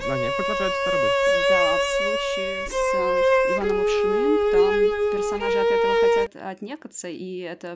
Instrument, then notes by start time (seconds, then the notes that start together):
violin
0.00 C#5
2.71 C5
3.61 G#4
5.39 A#4